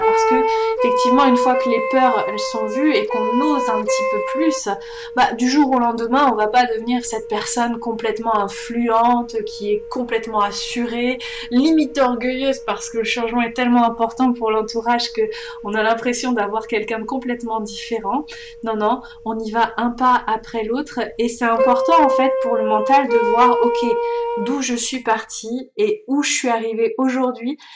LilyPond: \new Staff \with { instrumentName = "saxophone" } { \time 4/4 \tempo 4 = 78 a'4 b'4 c''2 | b'4 c''4 ais'2~ | ais'1~ | ais'1~ |
ais'1~ | ais'1~ | ais'1 | c''2 ais'2 | }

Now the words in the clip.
Parce que effectivement une fois que les peurs elles sont vues et qu'on ose un petit peu plus bah du jour au lendemain on va pas devenir cette personne complètement influente qui est complètement assurée limite orgueilleuse parce que le changement est tellement important pour l'entourage que on a l'impression d'avoir quelqu'un de complètement différent. Non non on y va un pas après l'autre. Et c'est important en fait pour le mental de voir ok d'où je suis partie et où je suis arrivée aujourd'hui,